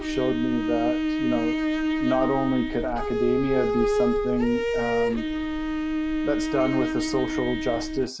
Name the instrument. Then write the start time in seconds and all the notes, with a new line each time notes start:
viola
0.00 D#4
2.97 G#4
4.40 A#4
5.16 D#4